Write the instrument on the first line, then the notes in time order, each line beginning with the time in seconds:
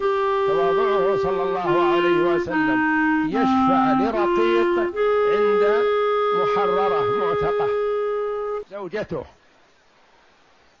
clarinet
0.00 G4
1.63 F4
2.48 D#4
3.29 C4
4.12 F4
4.92 G#4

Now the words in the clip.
تواضعه صلى الله عليه وسلم يشفع لرقيق عند محررة معتقة زوجته.